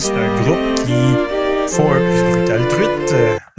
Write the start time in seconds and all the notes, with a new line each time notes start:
0.00 G3 A#3 G4 D#5
0.46 A3 C4
0.86 A#3 D4 F4 D5
1.29 D#4 G4
1.70 F3 F4 A4 C5
2.51 D3 D5
2.58 B4
2.98 A4 C5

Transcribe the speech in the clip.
C'est un groupe qui font un brutal truite.